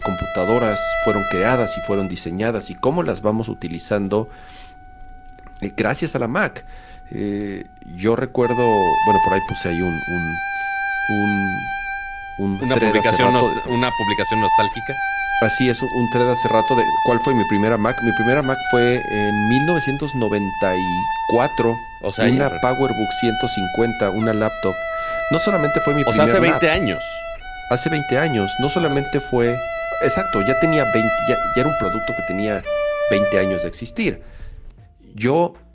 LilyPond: \new Staff \with { instrumentName = "violin" } { \time 4/4 \tempo 4 = 57 e''2 fis''2~ | fis''1 | a''4 g''2. | a''4 ais''8 a''8 g''4 a''4~ |
a''4 g''8 fis''8 gis''4 a''4~ | a''4 fis''2 e''4~ | e''2 fis''2 | e''2. d''4 | }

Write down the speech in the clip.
computadoras fueron creadas y fueron diseñadas y cómo las vamos utilizando eh, gracias a la Mac. Eh, yo recuerdo, bueno, por ahí puse ahí un, un, un, una, publicación una publicación nostálgica. Así es, un thread hace rato de cuál fue mi primera Mac. Mi primera Mac fue en 1994. O sea, una PowerBook 150, una laptop. No solamente fue mi primera. O sea, hace 20 años. Hace 20 años. No solamente fue. Exacto, ya tenía 20, ya, ya era un producto que tenía 20 años de existir. Yo